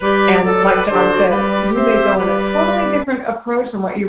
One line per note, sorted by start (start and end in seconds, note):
0.00 0.42 G3
0.00 0.43 G4
0.00 0.42 B4
0.00 1.75 D5
0.42 0.86 F#3
0.42 0.86 A4
0.42 0.66 A4
0.66 0.87 B4
0.87 1.28 D3
0.87 1.10 G4
0.87 1.30 C5
1.10 1.29 F#4
1.28 1.72 G3
1.28 3.03 G4
1.28 1.73 B4
1.73 2.17 C4
1.73 2.18 C5
1.73 2.17 E5
2.17 3.04 G3
2.17 3.04 B4
2.17 3.04 D5